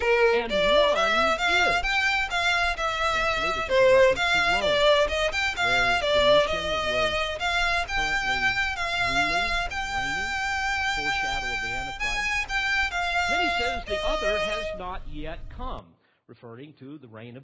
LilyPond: \new Staff \with { instrumentName = "violin" } { \time 4/4 \tempo 4 = 130 ais'4 d''4 e''4 f''4 | g''4 f''4 e''2 | c''4 f''4 d''4 dis''8 g''8 | f''4 d''4 dis''2 |
f''4 g''2 f''4~ | f''4 g''2.~ | g''2 gis''4 g''4 | f''2 dis''2 | }